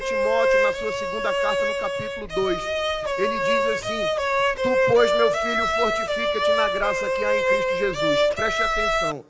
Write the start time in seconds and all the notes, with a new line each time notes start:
0.00 C5
0.73 C#5
2.30 D#5
3.06 C#5
3.82 D#5
4.17 C#5
4.57 C5
4.95 D5
5.33 E5
6.07 D5
6.82 C5
7.94 D5
8.36 E5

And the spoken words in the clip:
Timóteo na sua segunda carta, no capítulo 2. Ele diz assim: Tu, pois, meu filho, fortifica-te na graça que há em Cristo Jesus. Preste atenção,